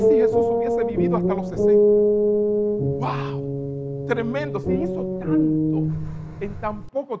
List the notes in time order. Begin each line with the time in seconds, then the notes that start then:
0.00 A3
0.32 A#3
0.96 F3
1.22 F#3
1.57 G#3
2.79 C#3
4.66 F#3
5.24 D#3